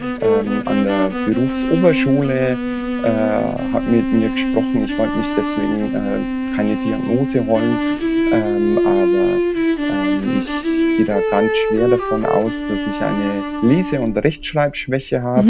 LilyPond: \new Staff \with { instrumentName = "viola" } { \time 4/4 \tempo 4 = 135 b8 a8 b8 c'8 d'8 b8 c'4~ | c'4 b2. | c'2. d'4~ | d'4 c'2.~ |
c'4 d'4 e'4 f'4~ | f'4. e'8 d'4 c'8 d'8 | e'4 a'4. fis'8 g'8 a'8 | d'1 | }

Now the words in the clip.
ähm, an der Berufsoberschule äh, hat mit mir gesprochen. Ich wollte mich deswegen äh, keine Diagnose holen, ähm, aber ähm, ich gehe da ganz schwer davon aus, dass ich eine Lese- und Rechtschreibschwäche habe.